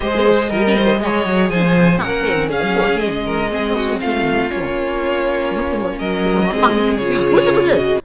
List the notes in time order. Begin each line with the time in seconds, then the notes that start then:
0.00 G#3 G#4 C5 D#5
0.48 G3 A#4
0.75 C5
0.97 G#3 G#4
1.03 C#5
1.25 F#3
1.49 F3 C5 G#5
1.98 A#3 C#4 A#4 F#5
2.27 C4
2.49 C#4 G#4 F5
2.99 G#3 D#5
3.25 A#4
3.50 C4 G#4
3.75 F#4
4.01 A3 F4 F5
4.49 A#3 C#4 C#5
5.98 F#3 A#4 D#5
6.49 G#3 C4 G#4
6.96 C#3 F4 C#5
7.73 F#4 D#5